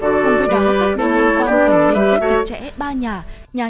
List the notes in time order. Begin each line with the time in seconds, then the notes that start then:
0.00 D3 F#4 A4 D5
0.47 G3 G4 B4
0.97 A3 E4 A4 C#5
1.45 B3 D4 G4 D5
1.70 A4
1.93 G3 G4 B4 E5
2.19 A3 F#4 C#5